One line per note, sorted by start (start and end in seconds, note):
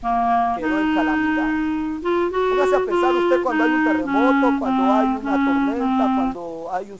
0.03 0.59 A#3
0.59 2.02 D#4
2.02 2.31 F4
2.31 2.88 F#4
2.88 3.45 F4
3.47 4.03 D#4
4.03 4.61 C#4
4.61 5.18 C4
5.22 5.76 C#4
5.76 6.33 C4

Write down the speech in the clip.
quedó en calamidad. Póngase a pensar usted cuando hay un terremoto, cuando hay una tormenta, cuando hay un